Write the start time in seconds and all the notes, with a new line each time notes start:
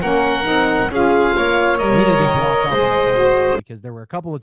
0.00 A#3 C#4 A#4 F#5
0.43 C4 D#4
0.89 C#4 F4 G#4 F5
1.36 A#3 C#5
1.76 G3 A#4 D#5
2.22 D#3
2.71 G#3 G#4 C5
3.12 F#4